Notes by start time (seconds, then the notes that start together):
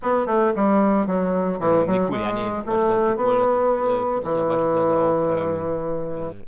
0.02 B3
0.26 A3
0.55 G3
1.06 F#3
1.59 E3
1.86 F#3
2.10 G#3
2.66 A3
3.16 B3
4.23 E3